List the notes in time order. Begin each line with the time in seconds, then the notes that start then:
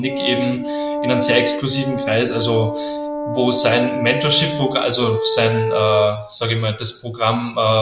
0.00 C#4
0.54 D4
1.63 C#4
2.21 D4
4.99 A4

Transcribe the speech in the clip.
Nick eben in einem sehr exklusiven Kreis, also wo sein Mentorship-Programm, also sein, äh, sage ich mal, das Programm, äh,